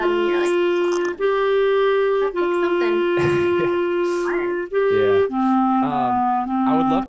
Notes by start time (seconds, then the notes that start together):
0.00 F4
1.18 G4
2.32 F4
4.71 G4
5.29 C4
5.88 B3
6.45 C4